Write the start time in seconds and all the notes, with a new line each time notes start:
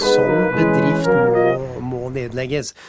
0.00 G#3 B3 D#4 B4
0.25 F#3 A#3
0.53 E3 G#3 C#4
1.03 F#3 A#3 A#4
1.32 F4 D#5